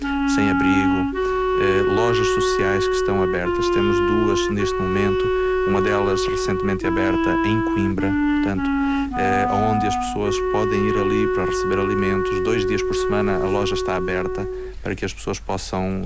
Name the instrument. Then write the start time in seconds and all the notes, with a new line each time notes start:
clarinet
0.00 C#4
1.12 F#4
3.42 F4
4.55 F#4
6.80 E4
7.95 D4
8.53 C#4
9.09 B3
10.20 F#4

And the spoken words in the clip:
sem-abrigo, uh, lojas sociais que estão abertas. Temos duas neste momento, uma delas recentemente aberta em Coimbra, portanto, eh, onde as pessoas podem ir ali para receber alimentos. Dois dias por semana a loja está aberta para que as pessoas possam